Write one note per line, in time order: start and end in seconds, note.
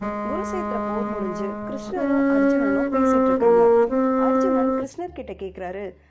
0.00 1.94 G#3
1.94 2.90 C#4
2.90 3.39 C4
3.39 3.87 A#3
3.88 4.84 C4